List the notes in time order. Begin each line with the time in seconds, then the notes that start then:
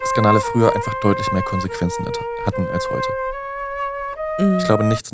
0.00 C5
0.42 A#4
0.83 C5
1.67 A#4
2.51 C5
3.31 C#5
4.15 D#5